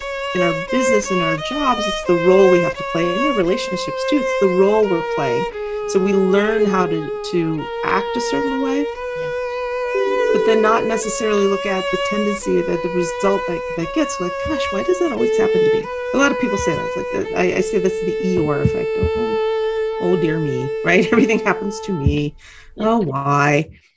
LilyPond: \new Staff \with { instrumentName = "violin" } { \time 4/4 \tempo 4 = 87 cis''4 c''8 cis''8 dis''4 c''4 | cis''4 c''2 ais'4 | gis'2. ais'4~ | ais'4 b'2. |
cis''2 b'2 | cis''2 a'4 b'4~ | b'4 a'2.~ | a'1 | }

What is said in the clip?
in our business in our jobs it's the role we have to play in our relationships too it's the role we're playing. So we learn how to to act a certain way. Yeah. But then not necessarily look at the tendency that the result that, that gets like gosh why does that always happen to me? A lot of people say that it's like uh, I, I say that's the eeyore effect. Oh oh dear me right? Everything happens to me. Oh why?